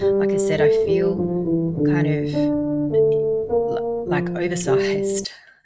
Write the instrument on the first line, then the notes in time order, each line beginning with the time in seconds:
tuba
0.00 G3
0.57 A3
0.86 G3
1.18 F3
1.44 E3
1.76 D3
2.32 D4
2.90 A3
3.49 A#3
4.06 F3
4.65 G3